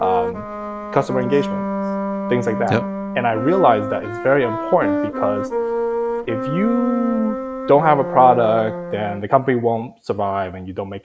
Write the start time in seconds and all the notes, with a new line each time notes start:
0.00 A#3
0.32 G#3
1.07 G3
3.31 C4
4.02 F4
4.40 E4
4.79 D4
5.12 C4
5.49 A#3
6.26 C4
7.75 F3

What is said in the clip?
Um, customer engagement, things like that. Yep. And I realized that it's very important because if you don't have a product, then the company won't survive and you don't make